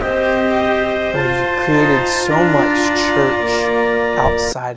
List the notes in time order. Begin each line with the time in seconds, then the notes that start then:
0.00 C4 G4 C5 D#5
1.13 F4 A5
1.70 D#4
2.28 D4 D5 A#5
3.39 A#3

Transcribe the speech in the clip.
that. And we've created so much church outside